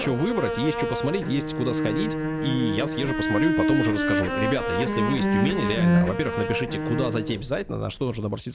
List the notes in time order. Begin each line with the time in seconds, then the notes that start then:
0.00 A#3
1.24 D#3
3.05 D#4
3.94 D4
4.26 C4
4.56 A#3
4.85 G#3
5.19 G3
5.51 G#3
5.77 F3
6.08 A#3
6.68 D#3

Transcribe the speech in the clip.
что выбрать, есть что посмотреть, есть куда сходить, и я съезжу, посмотрю, и потом уже расскажу. Ребята, если вы из Тюмени, реально, во-первых, напишите, куда зайти обязательно, на что нужно обратить